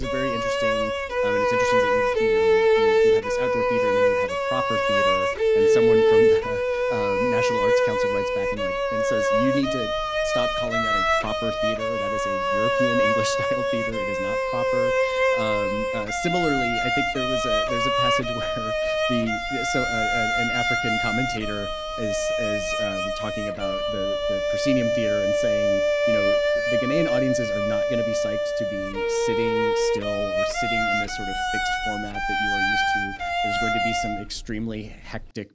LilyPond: \new Staff \with { instrumentName = "violin" } { \time 4/4 \tempo 4 = 56 cis''4 b'4 a'4 b'4 | cis''4 a'4 b'2 | cis''4 dis''4 e''8 dis''8 cis''4~ | cis''4 c''2 f''4 |
dis''8 cis''8 dis''4 f''2 | dis''2 d''2~ | d''2. ais'4 | dis''8 f''8 fis''4 g''4 f''4 | }